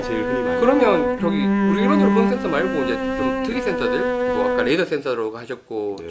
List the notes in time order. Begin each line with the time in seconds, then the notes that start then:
0.00 B3
1.19 G3
2.33 C4
3.52 B3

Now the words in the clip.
제일 흔히 많이 그러면 저기 우리 일반적으로 보는 센서 말고 이제 좀 특이 센서들 뭐 아까 레이더 센서라고 하셨고 네.